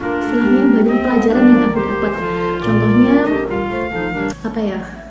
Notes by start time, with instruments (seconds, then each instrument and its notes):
0.00 double bass A#3, clarinet D4, horn F4, trumpet A#4
0.22 double bass A3
0.42 double bass G3, horn G4
0.87 double bass C4, clarinet C4, trumpet D#5
1.09 horn A4
1.27 double bass G3, clarinet D4, horn A#4, trumpet D5
1.51 double bass F3
1.71 double bass D#3, clarinet G4, trumpet C5
2.16 double bass F3, clarinet F4, horn A4
2.60 double bass A#2, horn A#4, trumpet D5
3.03 double bass A#3
3.22 double bass A3, clarinet G4, trumpet D#5
3.47 double bass G3, clarinet F4, trumpet F5
3.70 double bass A3, horn C5
3.90 double bass F3, clarinet D#4, horn A4
4.11 double bass G3, clarinet D4, horn A#4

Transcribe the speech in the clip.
istilahnya banyak pelajaran yang aku dapat contohnya apa ya